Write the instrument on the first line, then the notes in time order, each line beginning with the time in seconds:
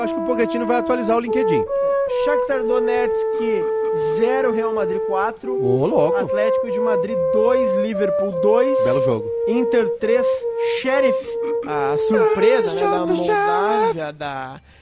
horn
0.00 E4
1.26 A4
1.66 C#5
2.07 B4
2.50 A4
5.43 G4
5.86 B4
6.26 C5
6.66 B4
7.06 C5
7.91 D5
8.31 C5
9.16 A#4
10.00 C5
10.40 A#4
10.82 C5
11.24 A#4
11.67 A4
12.69 G4
12.82 F4
12.91 E4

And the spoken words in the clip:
acho que o Pochettino vai atualizar o LinkedIn. É, Shakhtar Donetsk 0, Real Madrid 4. Ô, louco. Atlético de Madrid 2, Liverpool 2. Belo jogo. Inter 3, Sheriff, a surpresa Ah, né, da Moldávia, da,